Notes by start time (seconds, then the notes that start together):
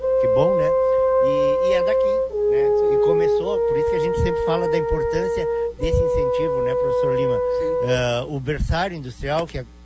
0.00 C5
2.30 G#4
3.42 A#4
5.78 B4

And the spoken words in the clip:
que bom, né? E, e é daqui, né? E começou, por isso que a gente sempre fala da importância desse incentivo, né, professor Lima? Uh, o berçário industrial, que é,